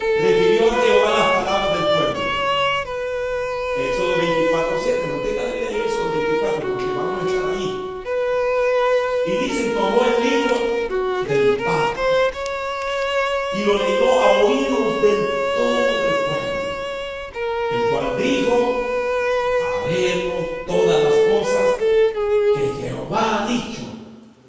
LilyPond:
\new Staff \with { instrumentName = "violin" } { \time 4/4 \tempo 4 = 84 a'4 b'8 cis''8 d''4 cis''4 | b'1 | ais'4~ ais'16 fis'2 b'8.~ | b'4~ b'16 ais'2 fis'8 gis'16~ |
gis'16 ais'8 c''8 cis''2 c''8.~ | c''16 cis''2.~ cis''8.~ | cis''16 ais'4 b'2~ b'8.~ | b'4 a'4 b'8 a'8 gis'4 | }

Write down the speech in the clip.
refirió a Jehová las palabras del pueblo. Éxodo 24, 7. Mantenga la vida de Éxodo 24 porque vamos a estar ahí. Y dice, tomó el libro del pacto y lo leyó a oídos del todo el pueblo, el cual dijo, haremos todas las cosas que Jehová ha dicho